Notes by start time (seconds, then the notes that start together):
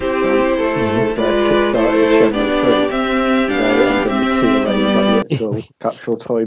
0.00 C4 E4 G4 C5
0.57 A3 A4
1.16 G#3 F4 B4 D5
1.73 A3 E4 A4 C5
2.30 B3 D4 G4 D5
2.89 C4 E5
3.47 B3 D4 F5
4.06 C4 E5
4.65 G3 B3 D5